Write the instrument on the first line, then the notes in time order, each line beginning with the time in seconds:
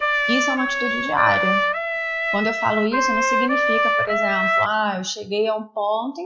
trumpet
0.00 D5
0.57 C#5
1.16 D5
1.73 E5
2.92 C5
3.48 D5
4.08 E5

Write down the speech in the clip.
isso é uma atitude diária. Quando eu falo isso, não significa, por exemplo, ah, eu cheguei a um ponto em